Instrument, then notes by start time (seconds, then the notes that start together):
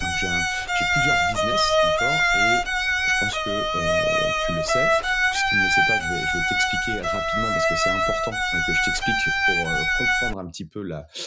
violin
0.00 F#5
0.67 F5
1.35 D#5
1.98 F5
2.65 F#5
3.32 D#5
4.68 E5
5.03 F#5
5.34 G5
6.00 F#5
7.03 E5
8.32 F#5
9.01 G5
9.64 F#5